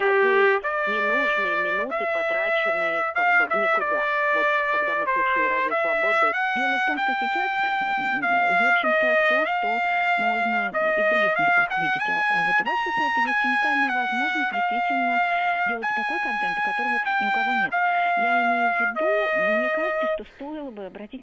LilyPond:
\new Staff \with { instrumentName = "trumpet" } { \time 4/4 \tempo 4 = 95 g'4 d''2 e''4~ | e''4 f''8 e''8 d''2 | c''4 e''4 fis''4 g''4~ | g''4 f''4 dis''4 f''4~ |
f''4 dis''4 f''8 fis''8 gis''4 | ais''4 gis''4 fis''4 f''4~ | f''4 gis''2 g''4 | f''2 dis''2 | }